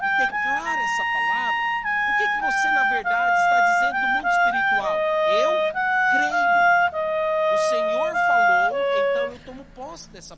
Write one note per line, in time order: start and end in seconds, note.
0.00 0.30 G5
0.30 0.60 G#5
0.64 1.83 A#5
1.83 2.40 G#5
2.40 3.00 G5
3.03 3.91 F5
3.91 4.21 G5
4.22 4.51 F5
4.51 4.81 G5
4.82 5.72 D#5
5.73 6.30 F#5
6.30 6.90 F5
6.92 8.12 D#5
8.12 8.71 F5
8.71 9.31 C#5